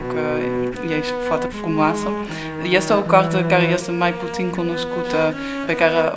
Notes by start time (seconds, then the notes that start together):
0.00 B2
0.75 B3
1.52 G#3
2.29 D#3
3.05 E3
3.79 A#3
4.56 B3
5.32 C#4
5.70 B3